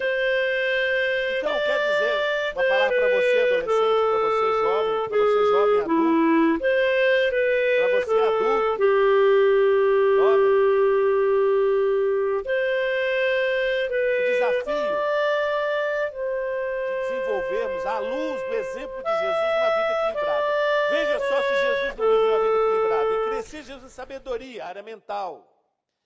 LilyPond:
\new Staff \with { instrumentName = "clarinet" } { \time 4/4 \tempo 4 = 82 c''2 d''4. c''8 | b'4 a'2 gis'4 | e'4 c''4 b'4 a'4 | g'1~ |
g'4 c''2 b'4 | d''2 c''2~ | c''2 e''4. d''8~ | d''4 cis''4 a'2 | }